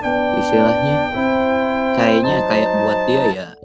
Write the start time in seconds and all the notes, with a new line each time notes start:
0.00 B3 D4 D5 G5
1.13 C4 E4 C5
2.22 F#3 D#4 A5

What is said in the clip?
istilahnya kayaknya kayak buat dia ya